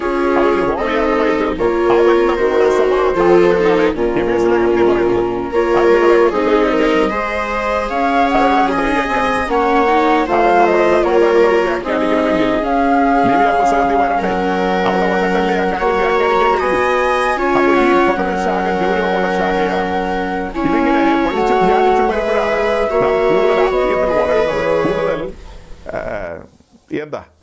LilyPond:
<<
  \new Staff \with { instrumentName = "flute" } { \time 4/4 \tempo 4 = 76 cis''4 dis''4 cis''4 c''4~ | c''4 ais'2 cis''4 | dis''2 f''8 fis''8 gis''4 | fis''4 f''8 dis''8 cis''4 dis''4 |
f''2 fis''2~ | fis''8 ais''8 gis''4. fis''4.~ | fis''2 gis''4 fis''4 | e''2 dis''4 cis''4 | }
  \new Staff \with { instrumentName = "viola" } { \time 4/4 gis'4 a'4 ais'2 | a'4 f'2 ais'4 | gis'8 ais'8 c''4 cis''4 dis''4 | cis''4 c''4 ais'4 gis'4~ |
gis'2 ais'2 | cis''4 dis''4 cis''4 ais'4~ | ais'2 cis''2 | b'4 cis''4. b'4. | }
  \new Staff \with { instrumentName = "viola" } { \time 4/4 f'4 dis'4 f'4 fis'4 | f'8 dis'8 cis'2 f'4 | dis'4 gis'2. | cis'8 dis'8 f'2 dis'4 |
cis'1 | fis'2 f'4 cis'4~ | cis'2 e'4 fis'4 | gis'4 fis'4. gis'16 a'16 gis'4 | }
  \new Staff \with { instrumentName = "bassoon" } { \time 4/4 cis'4 c'4 ais4 dis4 | f4 ais,2 ais4 | c'4 gis4 cis'4. c'8 | ais4 a4 ais4 c'4 |
cis'4 cis4 fis2 | ais4 b4 cis'4 fis4~ | fis2 cis'4 a4 | gis4 ais4 b4 e4 | }
>>